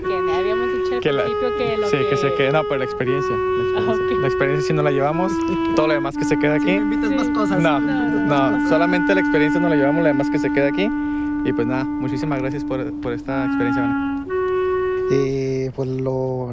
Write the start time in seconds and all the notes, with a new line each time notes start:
0.00 F#4
1.04 G#4
3.03 F#4
5.08 E4
6.10 D4
13.24 C#4
14.26 F#4